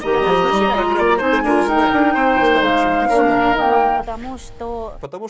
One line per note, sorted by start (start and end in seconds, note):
0.00 0.25 D#3
0.00 0.74 G4
0.00 0.94 D#5
0.00 1.20 A#5
0.25 0.49 F3
0.51 0.73 G3
0.73 0.97 G#3
0.73 1.18 F4
0.98 1.20 A#3
0.98 1.17 D5
1.17 1.42 C4
1.17 1.42 D#4
1.17 1.41 C5
1.17 1.68 G#5
1.42 1.66 D4
1.42 1.70 F4
1.42 2.14 A#4
1.66 1.90 D#4
1.66 3.12 D#4
1.66 2.63 G5
1.92 2.15 D4
2.14 2.38 C4
2.14 3.08 C5
2.40 2.61 A#3
2.61 3.08 G#3
2.61 3.57 F5
3.09 3.55 A#3
3.09 3.55 D4
3.09 4.03 A#4
3.55 4.02 D#3
3.55 4.02 A#3
3.55 4.05 G5